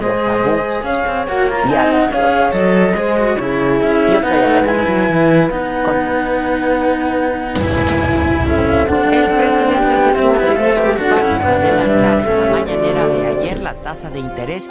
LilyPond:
<<
  \new Staff \with { instrumentName = "flute" } { \time 4/4 \tempo 4 = 142 dis''2 f''4 fis''8 ais''8 | gis''8 fis''8 f''4 dis''2 | cis''4 e''4 fis''4 gis''4~ | gis''4 fis''2.~ |
fis''2 gis''2 | e''4 fis''2 g''4 | e''2 fis''2 | e''2 d''2 | }
  \new Staff \with { instrumentName = "horn" } { \time 4/4 c''2 cis''2 | dis''4 cis''2 c''4 | gis'2 b'2~ | b'1~ |
b'1 | a'2. g'4~ | g'4 c''8 b'8 a'4 b'4~ | b'4 a'8 g'8 fis'2 | }
  \new Staff \with { instrumentName = "cello" } { \time 4/4 gis'2. fis'8 f'8 | dis'4 gis'4 a'4 gis'8 fis'8 | e'2 dis'4 e'4~ | e'4 dis'2.~ |
dis'2 e'2~ | e'4 d'2. | c'8 e'8 a'8 g'8 fis'8 e'8 d'4~ | d'4 cis'4 a2 | }
  \new Staff \with { instrumentName = "cello" } { \time 4/4 gis2 cis'8 c'8 ais4 | c'4 cis'4 fis4 gis4 | cis4 cis'4 b8 a8 gis8 fis8 | e4 b2.~ |
b2 e'2 | cis'4 d'4 c'4~ c'16 b8. | c'8 b8 a4 d'8 cis'8 b8 a8 | g4 a4 d2 | }
>>